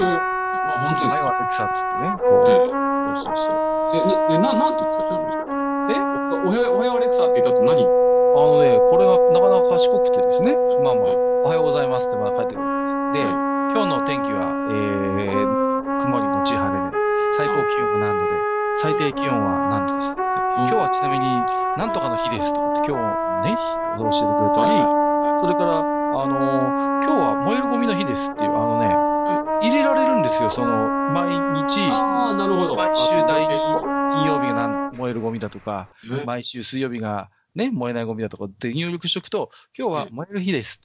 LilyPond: \new Staff \with { instrumentName = "trombone" } { \time 4/4 \tempo 4 = 55 fis'2 b8 cis'8 dis'4~ | dis'4 cis'4 b2~ | b2.~ b8 cis'8~ | cis'2 c'8 cis'4 gis'8~ |
gis'4. cis'4 fis'4. | e'8 d'8 e'4 d'2 | cis'2 d'4 dis'4 | cis'2 dis'4 cis'4 | }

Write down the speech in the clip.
はい、え、まあ、本当ですアか、レクサっつってね、こう。えそうそうそえ、な、え、な、なんて言うんですか、ちなみにそれ。え？おおや、おやアレクサって言った後何？あのね、これがなかなか賢くてですね。まあまはい。あ、おはようございますってまだ帰ってくるわけです。で、はい。今日の天気は、えー、曇りのち晴れで、最高気温は何度で、最低気温は何度です。で今日はちなみに、なんとかの日ですとかって今日ね、教えてくれたり、それから、あのー今日は燃えるゴミの日ですっていう、あのね、はい。入れられるんですよ、その、毎日、ああ、なるほど。毎週第あ2金曜日が燃えるゴミだとか、ね毎週水曜日がね、燃えないゴミだとかって入力しとくと、今日は燃える日です。